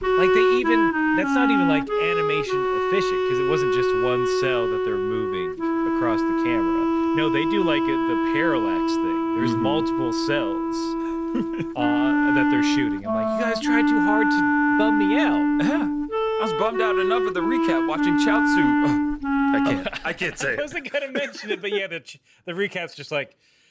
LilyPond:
\new Staff \with { instrumentName = "clarinet" } { \time 4/4 \tempo 4 = 97 fis'4 e'8 dis'8 cis'4 gis'4 | fis'1~ | fis'4 e'2.~ | e'1~ |
e'2. d'4~ | d'4 a4 d'2~ | d'2 a'4 fis'4 | e'4 d'2 cis'4 | }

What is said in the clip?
Like they even that's not even like animation efficient because it wasn't just one cell that they're moving across the camera. No, they do like a, the parallax thing. There's multiple cells uh, that they're shooting. I'm like, you guys tried too hard to bum me out. Yeah. I was bummed out enough at the recap watching Chaozu. I can't. I can't say I wasn't gonna mention it, but yeah, the the recap's just like,